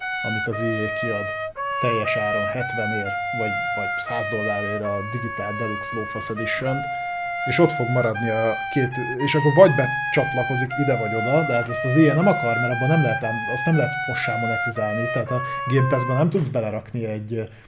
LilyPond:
\new Staff \with { instrumentName = "trumpet" } { \time 4/4 \tempo 4 = 118 fis''4 dis''2 cis''4 | dis''4 fis''4 f''2 | dis''4. cis''2~ cis''8~ | cis''8 dis''8 f''2. |
g''4. gis''8 ais''4 gis''4 | g''4 f''2 dis''4 | f''4 g''4 gis''4 fis''4 | f''4 dis''4 cis''4 c''4 | }